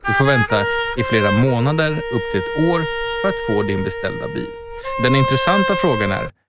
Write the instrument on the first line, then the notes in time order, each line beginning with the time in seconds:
oboe
0.04 G4
0.23 G#4
0.48 A#4
0.97 C5
1.46 A#4
4.83 C5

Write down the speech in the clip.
Du får vänta i flera månader, upp till ett år, för att få din beställda bil. Den intressanta frågan är,